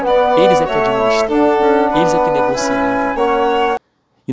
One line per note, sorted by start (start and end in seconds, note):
0.00 0.62 B3
0.00 0.67 B3
0.00 0.66 F#5
0.06 0.65 D5
0.63 1.29 A3
0.63 0.94 F#4
0.63 1.27 C#5
0.63 1.29 E5
0.97 1.28 E4
1.27 2.53 D4
1.27 1.59 D4
1.27 1.90 A4
1.27 2.54 F#5
1.59 1.90 C#4
1.91 2.53 B3
1.91 3.16 B4
2.53 3.15 C#4
2.53 3.15 E4
2.53 3.17 G#5
3.15 3.77 A#3
3.15 3.77 C#4
3.15 3.77 C#5
3.15 3.77 F#5